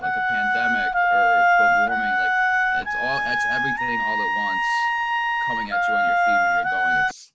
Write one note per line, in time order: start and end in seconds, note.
0.00 0.93 F#5
0.93 1.88 F5
1.88 2.83 F#5
2.84 3.77 G#5
3.77 5.67 A#5
5.70 6.63 F5
6.63 7.10 F#5